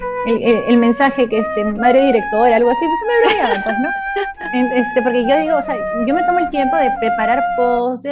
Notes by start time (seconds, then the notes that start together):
0.00 B4
0.43 C#5
1.29 D#5
1.77 F5
1.96 F#5
2.16 G#5
2.62 A#5
3.03 G#5
3.47 G5
4.36 G#5
5.23 G5
5.45 F5
5.63 D#5
6.07 F5
6.53 G5
6.96 F5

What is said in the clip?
el, el, el, mensaje que este, madre directora, algo así, pues me bromeaban, pues, ¿no? Este, porque yo digo, o sea, yo me tomo el tiempo de preparar posts, de